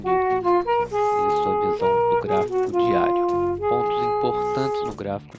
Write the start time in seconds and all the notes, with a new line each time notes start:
0.03 F#4
0.41 F4
0.64 A#4
0.91 G#4
1.78 A#4
2.24 G#4
2.47 F#4
2.68 F4
3.58 G#4